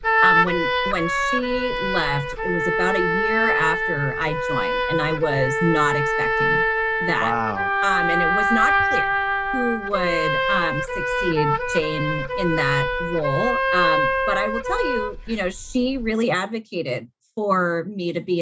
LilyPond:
\new Staff \with { instrumentName = "oboe" } { \time 4/4 \tempo 4 = 127 a'4 b'4 cis''4 b'4~ | b'4 a'2.~ | a'4 b'2 a'4~ | a'1 |
g'1~ | g'4 c''2 b'4 | a'8 b'8 c''4 b'2 | c''2. b'4 | }